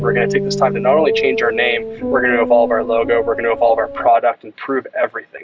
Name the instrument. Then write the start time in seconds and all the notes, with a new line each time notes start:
tuba
0.00 G3
0.98 A3
2.01 B3
3.03 C#4